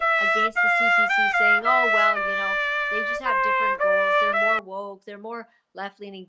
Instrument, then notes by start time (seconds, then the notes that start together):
trumpet
0.00 E5
0.55 F5
1.09 G5
1.33 F5
1.64 E5
2.14 D5
3.24 C5
3.79 D5
4.33 E5